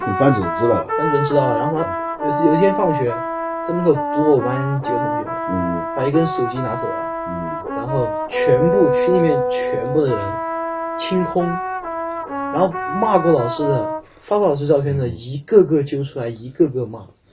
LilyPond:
\new Staff \with { instrumentName = "trombone" } { \time 4/4 \tempo 4 = 137 fis'4 e'4 a'4 d'4 | e'4 d'2 e'4~ | e'4 d'4 cis'4 d'4 | e'2 fis'4 e'4~ |
e'4. cis'8 dis'4 b4~ | b2. e'4~ | e'2 fis'4 e'4 | cis'4 fis'4. e'8 dis'4 | }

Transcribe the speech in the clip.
班主任知道了，班主任知道了，然后他有有一天放学在门口堵我们班几个同学，嗯把一个人手机拿走了。嗯，然后全部群里面全部的人清空，然后骂过老师的、发过老师照片的，一个个揪出来，一个个骂。